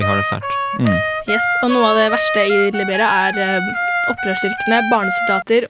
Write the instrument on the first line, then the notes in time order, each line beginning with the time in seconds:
trumpet
0.00 D#5
0.41 C#5
0.84 D#5
1.27 F5
1.67 C#5
2.07 D#5
2.48 F5
2.72 F#5
2.92 G#5
3.33 F#5
3.74 F5
4.17 F#5
4.57 G5
5.01 F5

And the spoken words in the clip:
de har det fælt. Yes, og Noe av det verste i Liberia er eh, opprørsstyrkene, barnesoldater